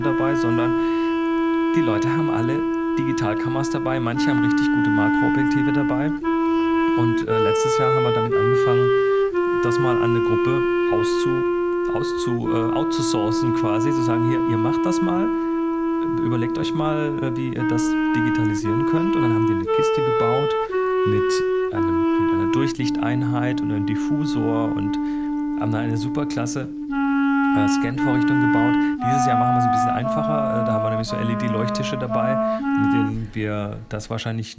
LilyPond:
\new Staff \with { instrumentName = "clarinet" } { \time 4/4 \tempo 4 = 58 e'1 | d'2 e'4 a'4 | g'4 f'2. | e'1~ |
e'4 dis'4 e'4 a'4 | fis'4 e'4 d'2~ | d'2 cis'4 d'4 | b4 a4 gis4 a8 cis'8 | }